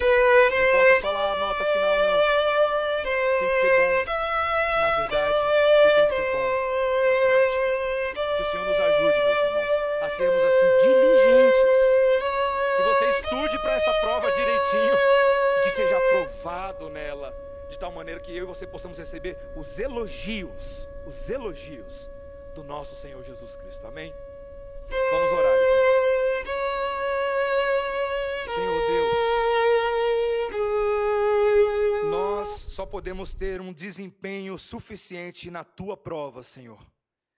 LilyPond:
\new Staff \with { instrumentName = "violin" } { \time 4/4 \tempo 4 = 59 b'8 c''8 d''2 c''4 | e''4 d''4 c''2 | d''2 c''2 | cis''4 dis''4 cis''4. c''8 |
cis''1~ | cis''1~ | cis''8 c''4. cis''2 | ais'2 gis'2 | }